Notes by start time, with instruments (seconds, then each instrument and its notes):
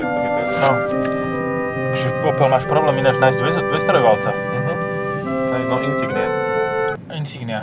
0.00 tuba B3, trombone D4, horn D5, trumpet F5
0.46 trombone G4
0.90 tuba C4, trumpet D#5
1.30 horn B4
1.73 tuba C3, horn C5
2.62 tuba G3, horn B4, trumpet D5
5.22 tuba C4, horn C5, trumpet E5
6.08 tuba B3, trombone A4, trumpet F#5
6.53 tuba A3